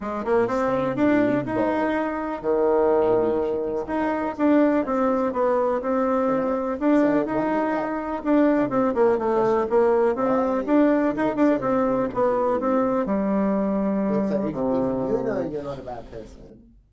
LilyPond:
\new Staff \with { instrumentName = "bassoon" } { \time 4/4 \tempo 4 = 124 gis8 ais8 c'4 d'4 dis'4~ | dis'4 dis2. | dis'4 d'4 c'4 b4 | c'2 d'4 dis'4~ |
dis'4 d'4 c'8 ais8 a4 | ais4 c'4 d'4 dis'8 d'8 | c'4 b4 c'4 g4~ | g2 c2 | }